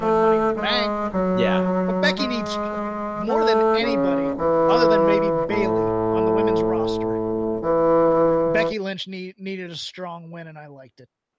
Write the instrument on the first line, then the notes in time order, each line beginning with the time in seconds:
bassoon
0.00 A3
0.56 G#3
1.12 F#3
2.17 G#3
3.27 A3
3.80 C#3
4.37 E3
5.48 A2
7.61 E3